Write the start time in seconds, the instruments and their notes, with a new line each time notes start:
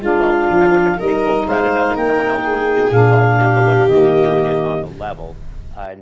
0.00 tuba G#3, saxophone D4, viola F4, clarinet F5
0.50 tuba F3
0.98 tuba G3, saxophone D#4, viola A#4, clarinet D#5
1.47 tuba G#3, viola C5, clarinet F5
1.94 tuba A#3, viola A#4, clarinet G5
2.43 viola G#4
2.90 tuba A#2, saxophone D4, clarinet F5
3.39 viola G4
3.86 tuba D#3, saxophone A#3, clarinet D#5